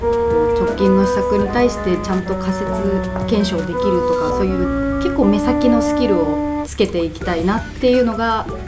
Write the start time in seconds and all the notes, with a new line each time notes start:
0.00 A#3
0.76 B3
1.46 G#3
2.25 F#3
3.70 B3
4.46 C#4
5.20 D4